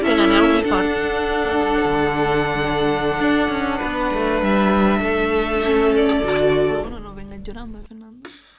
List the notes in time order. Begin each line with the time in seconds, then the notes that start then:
0.00 C#4 E4 A4 E5
0.62 D4 F#5
1.85 D3
3.19 D4
3.48 C#4
3.78 B3 B4
4.14 A3
4.42 G3 E5
4.99 A3 A4
5.64 C#4
5.95 D5
6.22 D3 F#4